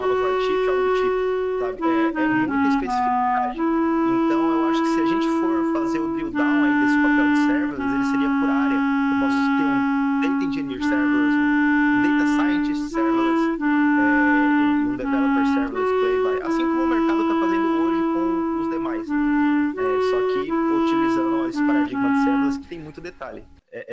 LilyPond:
\new Staff \with { instrumentName = "clarinet" } { \time 4/4 \tempo 4 = 85 fis'2~ fis'8 e'8 dis'8 cis'8 | b4 e'2.~ | e'4 d'2 cis'4~ | cis'2.~ cis'16 d'8.~ |
d'2~ d'16 e'4 d'8.~ | d'4~ d'16 cis'4 fis'4 e'8.~ | e'2. d'4 | fis'4 e'4. d'8 cis'4 | }